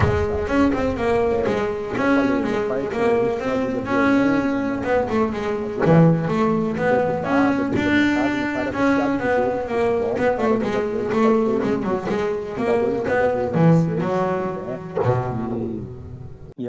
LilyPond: \new Staff \with { instrumentName = "double bass" } { \time 4/4 \tempo 4 = 124 gis4 cis'8 c'8 ais4 gis4 | cis'4 gis4 ais4 c'4 | cis'2 b8 a8 gis4 | e4 a4 b4 cis'4 |
d'2 cis'4 b4 | ais4 b8 a8 gis4 a4 | gis8 fis8 gis4 ais4 b4 | e4 fis2 b,4 | }